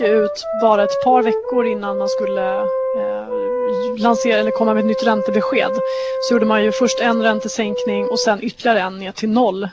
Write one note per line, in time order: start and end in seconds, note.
0.00 0.36 D5
0.42 0.75 E5
0.75 1.08 C#5
1.08 1.43 A4
1.43 1.79 B4
1.84 3.27 C5
3.27 3.99 B4
4.00 7.61 C5
7.61 8.33 B4